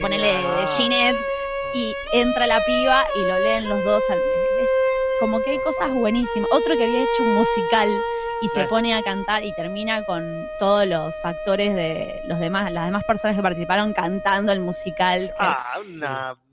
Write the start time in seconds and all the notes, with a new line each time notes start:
0.00 C#5
2.06 D#5
3.08 C#5
3.63 C5
6.21 A#4
9.29 D#5